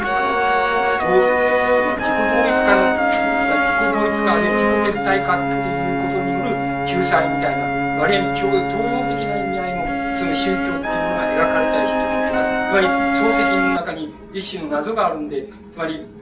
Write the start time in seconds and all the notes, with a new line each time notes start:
0.00 A#3 F#4 C#5 F#5
0.98 B3 B4 D#5
1.98 C4 D#4 G#4 G#5
2.48 F#5
2.95 C#4 F5
3.47 C#4
3.93 G#3 D#5
4.45 C4
4.92 C#3 C#4 F5
9.87 C#4
10.82 C4 D#4 G#5
12.32 F#5
12.81 C#4 F5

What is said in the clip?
あの、どう、この自己同一化の、つまり自己同一化あるいは自己絶対化っていうことによる救済みたいな、割合東洋的な意味合いのその宗教っていうものが描かれたりしています。つまり、漱石の中に一種の謎があるんで、つまり、